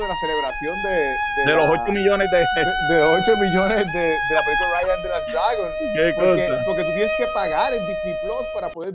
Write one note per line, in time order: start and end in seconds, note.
0.00 0.48 A#5
0.49 1.94 G#5
1.94 3.87 F#5
3.87 4.84 G#5
4.87 8.74 D#5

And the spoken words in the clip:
de la celebración de, de, de la, los 8 millones de... de, de los 8 millones de, la película Ryan de las Dragon. ¿Qué porque, cosa? porque tú tienes que pagar en Disney Plus para poder